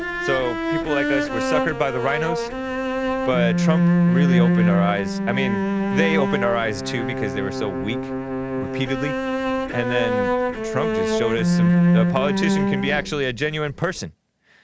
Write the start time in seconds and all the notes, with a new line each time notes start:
0.00 F4
0.43 E4
0.87 D4
1.27 C4
1.69 A#3
2.51 C4
3.32 F3
4.95 G3
6.64 C3
8.86 C4
9.71 B3
10.54 A3
11.37 F3
12.13 G3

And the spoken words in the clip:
So people like us were suckered by the RINOs, but Trump really opened our eyes. I mean, they opened our eyes too because they were so weak repeatedly, and then Trump just showed us a politician can be actually a genuine person.